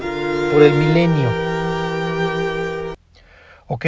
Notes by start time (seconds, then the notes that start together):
0.00 D3 F4 A#4 F5
1.01 E3 G4 G5